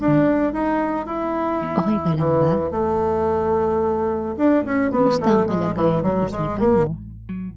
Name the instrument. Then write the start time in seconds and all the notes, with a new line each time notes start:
bassoon
0.00 D4
0.52 D#4
1.06 E4
2.18 E3
2.70 A3
4.37 D4
4.64 C#4
4.91 B3
5.19 A3
5.46 G#3
5.75 E3
6.02 F#3
6.31 G#3
6.59 A#3